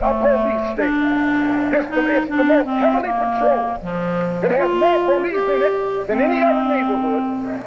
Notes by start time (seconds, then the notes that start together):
0.01 A3
0.76 D4
1.88 D#4
2.27 D4
2.64 C4
3.04 A#3
3.80 F3
4.57 F4
5.30 G4
6.10 C4